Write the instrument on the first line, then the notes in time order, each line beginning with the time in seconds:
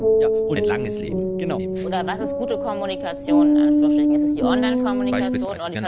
tuba
0.00 A3
0.54 G#3
1.11 F#3
2.19 C#4
3.26 D4
4.40 B3